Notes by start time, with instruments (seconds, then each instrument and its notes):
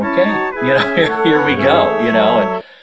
0.00 bassoon C#4, saxophone E4, trumpet C#5, clarinet A5
0.25 bassoon D#4, saxophone F#4
0.51 bassoon E4, saxophone G#4, trumpet B4, clarinet G#5
0.78 bassoon C#4, trumpet E5
1.00 bassoon A3, saxophone A4, trumpet C#5
1.07 clarinet F#5
1.32 bassoon B3
1.54 bassoon C#4, saxophone G#4, clarinet E5
1.82 bassoon A3
2.10 bassoon F#3, saxophone A4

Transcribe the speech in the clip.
okay, you know, here, here we Yeah, go, you know, and